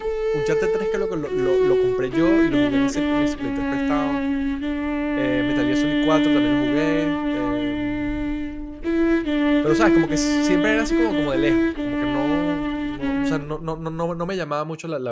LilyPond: \new Staff \with { instrumentName = "viola" } { \time 4/4 \tempo 4 = 143 a'2. fis'4~ | fis'4 e'4 d'8 cis'8 d'4 | cis'2. d'4~ | d'1~ |
d'1~ | d'4 e'4 d'4 e'4 | d'2 e'8 d'8 e'4 | d'2. cis'4 | }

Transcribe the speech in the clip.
Uncharted 3 que lo, lo, lo, lo compré yo y lo jugué en ese, en ese Play 3 prestado. Eh, Metal Gear Solid 4 también lo jugué. em, pero, ¿sabes? Como que siempre era así como, como de lejos. Como que no, no, o sea, no, no, no, no, me llamaba mucho la, la